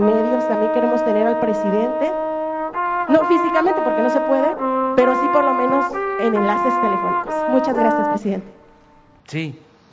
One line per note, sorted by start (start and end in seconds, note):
0.00 2.73 D#4
2.74 3.07 F4
3.07 3.19 D#4
3.20 3.65 F4
3.66 4.57 D#4
4.57 4.99 C4
4.99 5.90 F4
5.93 6.35 G4
6.35 7.26 F4
7.27 7.72 D#4
7.75 8.20 D4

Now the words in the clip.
medios. También queremos tener al presidente, no físicamente porque no se puede, pero sí por lo menos en enlaces telefónicos. Muchas gracias, presidente. Sí,